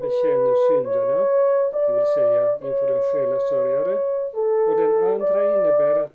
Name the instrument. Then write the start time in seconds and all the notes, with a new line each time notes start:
horn
0.00 B4
0.84 C#5
1.73 D5
2.61 C#5
4.33 A4
5.19 D5